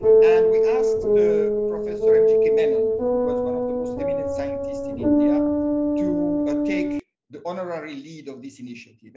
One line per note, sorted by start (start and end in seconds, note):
0.01 1.01 A3
1.02 2.00 G#3
2.00 2.99 A3
2.99 3.96 B3
3.96 4.96 C#4
5.02 7.00 D4